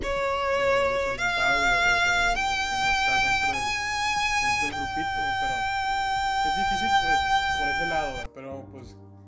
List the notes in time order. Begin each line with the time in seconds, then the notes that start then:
0.02 C#5
1.18 F5
2.35 G5
3.53 G#5
4.71 G5